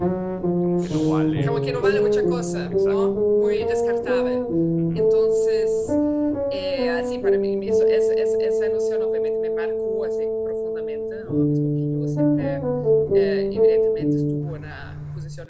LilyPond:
\new Staff \with { instrumentName = "tuba" } { \time 4/4 \tempo 4 = 133 fis4 f4 dis4 cis4 | gis4 f4 g4 gis4 | ais4 b4 e4 a4~ | a4 d'4 cis'4 b4 |
g4 a2.~ | a1~ | a4 d2 d'8 cis'8 | b8 a8 g4 a4 d4 | }